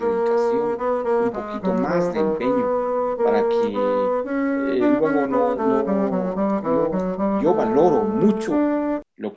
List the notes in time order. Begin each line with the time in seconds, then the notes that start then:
0.00 A#3
0.78 B3
1.04 A#3
1.33 G#3
1.62 F#3
1.87 F3
2.13 D#3
2.39 B3
3.17 A#3
3.73 B3
4.24 C#4
4.79 D4
5.02 C#4
5.30 B3
5.57 A3
5.86 G3
6.10 F#3
6.35 G3
6.62 E3
6.91 F#3
7.17 G3
7.43 A3
8.48 D4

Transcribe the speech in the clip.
dedicación, un poquito más de empeño para que eh, luego no, no, yo, yo valoro mucho lo